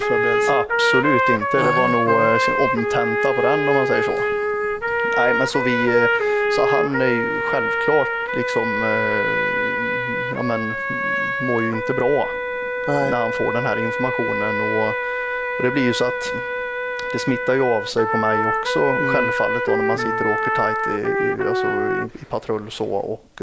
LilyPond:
\new Staff \with { instrumentName = "trumpet" } { \time 4/4 \tempo 4 = 87 gis'4 ais'8 c''8 cis''4 c''4 | gis'2. ais'4 | b'8 ais'8 gis'4 ais'2 | b'2. cis''4~ |
cis''4 b'2.~ | b'1~ | b'2 a'4 b'4~ | b'8 g'8 a'4. g'8 fis'4 | }